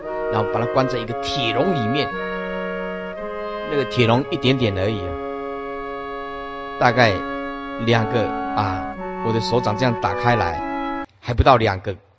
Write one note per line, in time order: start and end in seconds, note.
0.00 1.05 D#3
0.00 1.06 F#4
0.00 0.55 A#4
0.00 1.06 D#5
0.55 1.07 C5
1.06 2.10 C#3
1.06 2.10 G#4
1.06 3.16 C#5
1.06 2.12 F5
2.10 3.15 F#3
2.10 3.15 A#4
2.10 4.20 D#5
3.16 4.23 G#3
3.16 7.89 G#4
3.16 4.21 C5
4.20 6.87 C#3
4.20 10.01 C#5
4.20 7.88 F5
6.87 7.90 C#4
7.88 8.42 A3
7.88 8.94 C#4
7.88 8.94 F#5
8.43 8.95 G#3
8.95 10.00 F#3
8.95 10.54 F#4
8.95 10.04 A5
10.01 10.54 B3
10.01 10.53 D5
10.01 11.05 G#5
10.53 11.05 C#4
10.53 11.05 E4
10.53 11.05 E5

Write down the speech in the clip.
然后把它关在一个铁笼里面，那个铁笼一点点而已啊，大概两个啊，我的手掌这样打开来，还不到两个，